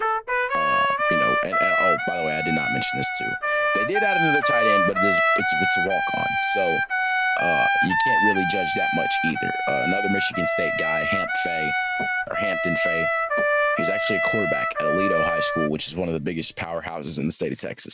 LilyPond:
\new Staff \with { instrumentName = "trumpet" } { \time 4/4 \tempo 4 = 122 a'8 b'8 cis''4 d''4 e''4 | fis''2. d''4 | g''4 d''4 e''4 fis''4 | g''2 fis''4 g''4 |
a''4 g''2 fis''4~ | fis''4 e''2 fis''4~ | fis''4 e''2 d''4 | e''2 d''2 | }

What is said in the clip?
uh, you know, and, and, oh, by the way, I did not mention this too. They did add another tight end, but it is it's it's a walk on, so uh, you can't really judge that much either. Uh, another Michigan State guy, Hamp Fay or Hampton Fay. He was actually a quarterback at Aledo High School, which is one of the biggest powerhouses in the state of Texas.